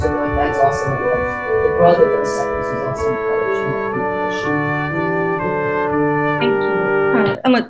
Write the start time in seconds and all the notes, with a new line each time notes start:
0.00 D4 F#4 A4 D5
0.49 C#4
1.01 B3 B4
1.45 A3
1.95 G#3 E4
2.95 A3 A4 C#5
3.44 G3
3.92 F#3 D4 D5
4.42 D3 F#4
4.90 E3 D4 G4
5.39 F#3 A4 C5
5.90 D3 D5
6.38 G3 G4 A#4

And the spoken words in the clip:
So that's also a, the growth of those sectors has also encouraged more immigration. Thank you. Uh,